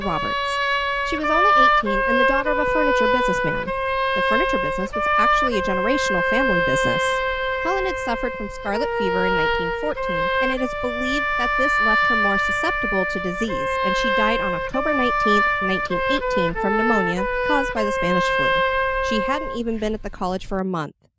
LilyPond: \new Staff \with { instrumentName = "oboe" } { \time 4/4 \tempo 4 = 98 cis''2 d''4 c''4 | b'2 c''2 | d''4 c''2.~ | c''2~ c''16 ais'4.~ ais'16~ |
ais'16 c''4 d''2~ d''8.~ | d''2 c''2 | d''2 c''8 b'8 a'4 | b'4 c''2. | }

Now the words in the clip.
Roberts. She was only 18 and the daughter of a furniture businessman. The furniture business was actually a generational family business. Helen had suffered from scarlet fever in 1914, and it is believed that this left her more susceptible to disease, and she died on October 19, 1918, from pneumonia caused by the Spanish flu. She hadn't even been at the college for a month.